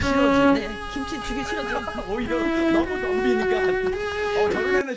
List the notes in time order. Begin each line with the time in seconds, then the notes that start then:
0.02 C#4
0.56 G#4
2.26 E4
2.84 F#4
3.93 G#4
4.54 F#4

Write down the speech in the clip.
싫어지. 네, 김치 주기 싫어지. 오히려 너무 덤비니까. 어, 저런 애는